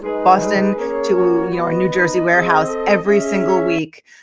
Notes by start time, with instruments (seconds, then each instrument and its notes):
0.00 bassoon G#3, horn D#4, saxophone G#4, flute B4
0.76 bassoon A#3, horn C#4, flute C#5
1.14 saxophone F#4
1.51 bassoon B3, horn B3, flute D#5
1.92 horn D#4, saxophone B4
2.29 bassoon C4, horn G#4, saxophone D#5
2.66 horn A4
3.03 bassoon C#4, horn G#4, flute E5
3.45 saxophone C#5